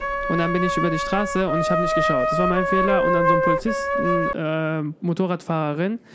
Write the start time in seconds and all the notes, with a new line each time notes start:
0.00 C#5
1.46 D#5
2.53 C#5
2.87 C5
3.65 C#5